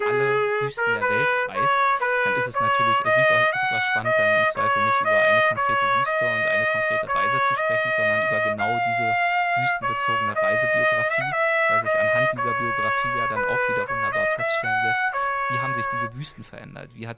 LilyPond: \new Staff \with { instrumentName = "trumpet" } { \time 4/4 \tempo 4 = 119 gis'4. ais'8 b'4 cis''4 | b'4 cis''4 dis''4 fis''4 | dis''4 cis''4 dis''4 cis''4 | dis''2 cis''4 dis''4~ |
dis''4 f''2~ f''8 cis''8~ | cis''8 dis''4. e''16 fis''16 e''4 dis''8~ | dis''8 cis''2 b'4 cis''8 | dis''8 e''8 fis''4 cis''2 | }